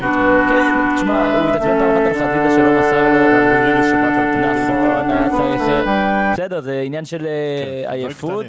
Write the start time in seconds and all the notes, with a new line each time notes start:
0.00 B3 D4 F#4 B4
1.04 G#3 B4 E5
1.59 A3 C#4 A4
2.12 D3 D4 F#5
4.79 D4
5.09 C#4
5.30 B3 B4
5.58 A3
5.84 G3 G5